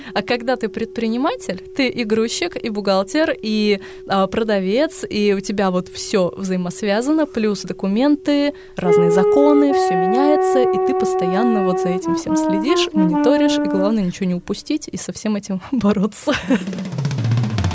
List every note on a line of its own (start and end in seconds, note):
0.00 8.79 F#4
8.84 9.65 G#4
9.65 12.00 F#4
12.00 12.21 E4
12.25 12.65 D#4
12.65 12.86 F4
12.91 13.09 D#4
13.09 13.95 D4